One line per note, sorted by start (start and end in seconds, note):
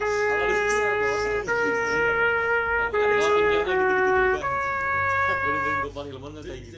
0.00 1.46 G#4
1.47 2.92 A#4
2.92 3.66 G#4
3.66 4.39 F#4
4.41 5.87 C#5